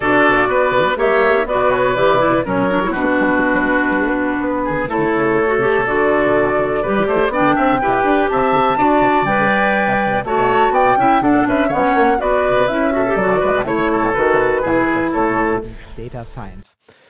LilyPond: <<
  \new Staff \with { instrumentName = "flute" } { \time 4/4 \tempo 4 = 123 d''2 e''4 d''8 cis''8 | d''4 cis''4 b'2~ | b'2 cis''2 | d''2. g''4~ |
g''4 a''2 g''4~ | g''4 a''4 g''4 fis''8 e''8 | fis''4 d''4 e''4 d''4 | cis''4 b'2 cis''4 | }
  \new Staff \with { instrumentName = "oboe" } { \time 4/4 a'4 b'4 cis''4 b'4~ | b'4 ais'4 fis'2~ | fis'4. gis'8 a'2~ | a'2 b'8 c''8 d''8 e''8 |
b'4 e''4 d''2~ | d''4 cis''4 d''8 e''8 a'8 b'8 | cis''4 b'4. a'4 b'8 | cis''8 a'4. gis'4 a'4 | }
  \new Staff \with { instrumentName = "clarinet" } { \time 4/4 fis'2 g'4 fis'4 | g'8 e'8 cis'8 d'16 e'16 d'2~ | d'2 e'4~ e'16 fis'16 g'8 | fis'2 g'4 d'4 |
g'2 fis'4 b'4~ | b'4 fis'4. e'8 d'4 | cis'4 fis'4 e'8 fis'16 g'16 fis'4 | e'4 fis'4 e'2 | }
  \new Staff \with { instrumentName = "bassoon" } { \time 4/4 d'4 b4 ais4 b4 | e4 fis4 b,2~ | b,4 b4 a2 | d2 g8 a8 b8 c'8 |
e'8 d'8 c'4 d'4 g4~ | g4 a4 b8 cis'8 d'8 cis'8 | b8 ais8 b4 cis'4 fis8 gis8 | a4 dis4 e4 a4 | }
>>